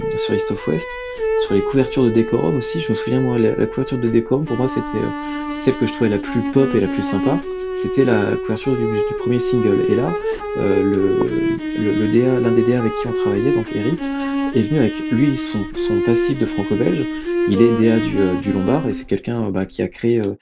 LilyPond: \new Staff \with { instrumentName = "viola" } { \time 4/4 \tempo 4 = 101 a'4 b'4 a'8 gis'8 a'4~ | a'2.~ a'8 d'8~ | d'2~ d'8 cis'8 b8 cis'8~ | cis'8 fis'2 gis'4 fis'8~ |
fis'4 gis'16 a'16 gis'4 fis'8 e'8 dis'8~ | dis'8 fis'4 gis'8 fis'8 f'8 dis'8 cis'8~ | cis'8 dis'2 f'4 dis'8~ | dis'4 f'8 ais8 dis'8 cis'8 c'4 | }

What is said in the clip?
sur East of West. Sur les couvertures de décorum aussi, je me souviens moi, la, couverture de décorum pour moi c'était celle que je trouvais la plus pop et la plus sympa. C'était la couverture du, premier single. Et là, le, le, DA, l'un des DA avec qui on travaillait, donc Eric, est venu avec lui son, son passif de franco-belge. Il est DA du, du Lombard et c'est quelqu'un bah, qui a créé,